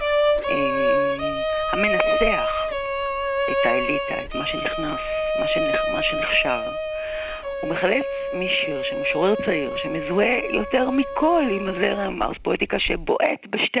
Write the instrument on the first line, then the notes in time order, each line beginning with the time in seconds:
violin
0.00 D5
0.43 C#5
1.18 D#5
2.71 C#5
4.31 D#5
7.42 C#5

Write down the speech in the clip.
אה, המנסח את האליטה, את מה שנכנס, מה, שנח, מה שנחשב, הוא מחלץ משיר של משורר צעיר שמזוהה יותר מכל עם הזרם ארס פואטיקה שבועט בשתי